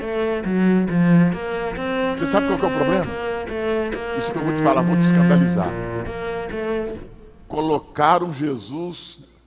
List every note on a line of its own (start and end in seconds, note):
0.00 0.43 A3
0.44 0.88 F#3
0.89 1.32 F3
1.32 1.76 A#3
1.76 2.18 C4
2.18 2.59 C#4
2.59 3.02 C4
3.04 3.47 A#3
3.49 3.92 A3
3.94 4.34 A#3
4.34 4.75 D#3
4.75 5.62 F3
5.64 6.05 A#2
6.05 6.48 A#3
6.51 6.94 A3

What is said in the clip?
Você sabe qual é o problema? Isso que eu vou te falar, vou te escandalizar. Colocaram Jesus